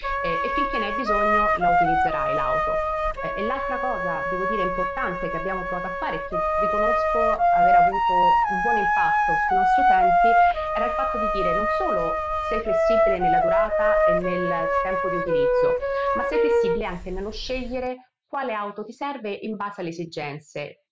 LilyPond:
\new Staff \with { instrumentName = "flute" } { \time 4/4 \tempo 4 = 114 cis''2 dis''4 f''8 fis''8 | dis''2 cis''2~ | cis''1 | dis''2 f''4 ais''4 |
gis''2 fis''4 f''4 | dis''1 | e''4 fis''8 e''8 dis''4 cis''4~ | cis''4 b'4 cis''4 ais'4 | }